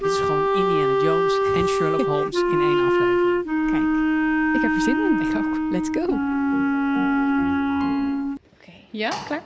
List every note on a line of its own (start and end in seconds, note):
0.00 2.31 G4
2.32 3.44 F4
3.44 6.03 D#4
6.07 8.37 C#4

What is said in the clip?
Dit is gewoon Indiana Jones en Sherlock Holmes in één aflevering. Kijk, ik heb er zin in. Ik ook. Let's go. Ja, klaar?